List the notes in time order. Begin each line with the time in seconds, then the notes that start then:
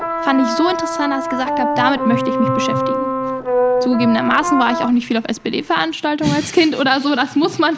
0.00 E4
1.44 D4
1.97 C4
3.43 B3
3.91 E4
4.41 F4
4.66 E4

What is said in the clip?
fand ich so interessant, dass ich gesagt habe, damit möchte ich mich beschäftigen. Zugegebenermaßen war ich auch nicht viel auf SPD-Veranstaltungen als Kind oder so, das muss man